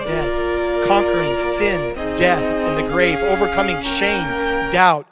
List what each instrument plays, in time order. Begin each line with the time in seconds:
0.00 violin A#4 D5
0.06 cello A#3, viola F4
1.95 cello C4, viola D#4, violin G#4 D#5
2.88 cello C#4, viola C#4, violin F5
3.83 cello A#3, violin A#4 G5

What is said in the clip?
dead, conquering sin, death, and the grave, overcoming shame, doubt,